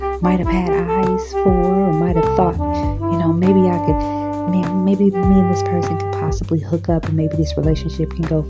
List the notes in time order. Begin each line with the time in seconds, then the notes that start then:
0.00 G4
0.20 D4
0.42 E4
0.64 G4
0.84 A4
1.31 G4
2.11 A4
2.55 D4
2.97 E4
3.39 D4
5.09 G4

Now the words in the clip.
might have had eyes for or might have thought, you know, maybe I could maybe me and this person could possibly hook up and maybe this relationship can go